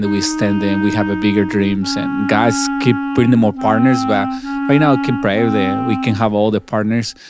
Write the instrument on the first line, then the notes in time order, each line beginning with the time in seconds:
clarinet
0.00 D#4
1.79 C#4
3.54 C4
4.41 C#4
5.31 C4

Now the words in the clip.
that we stand in, we have a bigger dreams and guys keep bringing more partners. But right now, can pray we can have all the partners